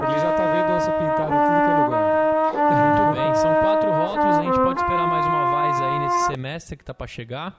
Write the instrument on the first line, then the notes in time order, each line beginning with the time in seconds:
trombone
0.00 D#4
1.29 D4
1.90 D#4
2.54 D4
3.16 D#4
4.13 D4
4.44 C4
4.75 F4